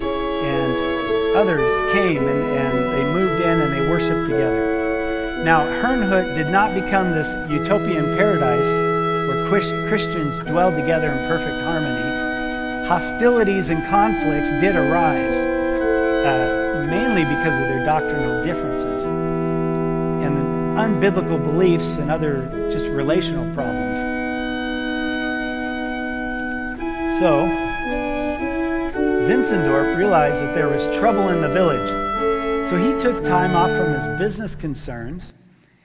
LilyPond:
<<
  \new Staff \with { instrumentName = "oboe" } { \time 4/4 \tempo 4 = 56 cis''4. d''8 e''2 | fis''2. e''4~ | e''4.~ e''16 fis''2~ fis''16~ | fis''8. g''2 fis''4 g''16~ |
g''8. fis''8 e''2~ e''8.~ | e''2 fis''2~ | fis''4 gis''2 fis''4~ | fis''4 e''2 fis''4 | }
  \new Staff \with { instrumentName = "horn" } { \time 4/4 gis'4 a'4 b'4 a'8 gis'8 | cis''4 b'2.~ | b'1~ | b'4.~ b'16 c''2 b'16~ |
b'8. a'8 g'2~ g'8 gis'16~ | gis'8 b'2.~ b'8~ | b'2. a'4 | b'2 a'2 | }
  \new Staff \with { instrumentName = "viola" } { \time 4/4 e'4. fis'8 b4 e'4~ | e'2 dis'4 gis'4~ | gis'4.~ gis'16 dis'2~ dis'16~ | dis'8. e'2.~ e'16~ |
e'8. dis'4 b2~ b16~ | b4 e'4 dis'2~ | dis'4 e'4 d'8 e'8 fis'8 e'8 | d'2 cis'4 a4 | }
  \new Staff \with { instrumentName = "tuba" } { \time 4/4 cis'8 b8 a4 gis8 fis8 e4 | a4 b2 e4~ | e4.~ e16 b2~ b16~ | b8. e'8 d'8 c'8 b8 a4 b16~ |
b4.~ b16 e2~ e16~ | e4 gis8 e8 b2~ | b4 e'4 b8 cis'8 d'8 cis'8 | b8 a8 g4 a4 d4 | }
>>